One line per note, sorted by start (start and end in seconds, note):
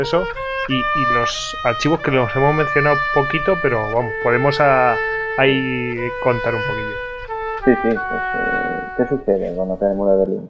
0.00 0.33 A#4
0.35 0.68 C5
0.69 1.32 D5
1.32 1.98 D#5
1.98 3.96 D5
3.98 5.96 A4
5.96 7.28 B4
7.28 7.61 A4
7.61 7.94 G4
7.94 9.26 F#4